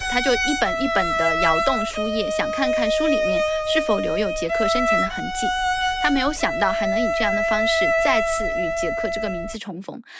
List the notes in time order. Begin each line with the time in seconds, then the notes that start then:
0.00 F#5
0.64 E5
1.93 D#5
4.48 E5
5.09 F#5
6.39 E5